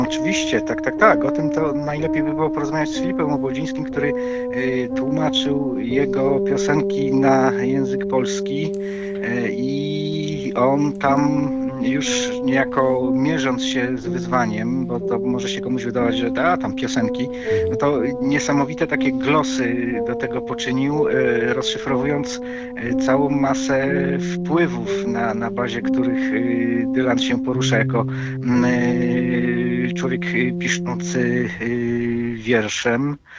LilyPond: \new Staff \with { instrumentName = "tuba" } { \time 4/4 \tempo 4 = 61 dis'4 d'4 dis'4 c'4 | b4 c'4 g2~ | g2.~ g16 c'8.~ | c'16 b4 c'4 f4 g8.~ |
g16 c'4 b8 a8 b4 c'8.~ | c'16 ais4 a4 b4 c'8.~ | c'16 f4 g4 c'4.~ c'16 | c4 f2. | }